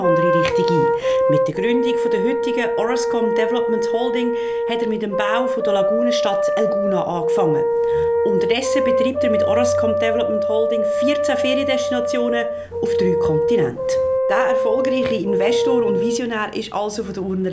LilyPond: \new Staff \with { instrumentName = "horn" } { \time 4/4 \tempo 4 = 118 c''4 ais'4 c''4 ais'4~ | ais'1~ | ais'2 c''4 d''4~ | d''2 ais'2~ |
ais'4 c''4 d''2~ | d''1~ | d''4 ais'2 c''4~ | c''2 ais'2 | }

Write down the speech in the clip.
andere Richtung ein. Mit der Gründung der heutigen Orascom Development Holding hat er mit dem Bau der Lagunenstadt Elguna angefangen. Unterdessen betreibt er mit Orascom Development Holding 14 Feriendestinationen auf drei Kontinenten. Der erfolgreiche Investor und Visionär ist also von der Urner